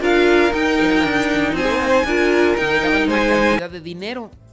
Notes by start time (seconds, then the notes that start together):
0.00 D4 F4 A#4 F5
0.52 D#4 G5
1.03 D4
1.53 C4 C5 G#5
2.04 D4 F4 A#4
2.56 D#4 G5
3.07 G#3 C5 G#5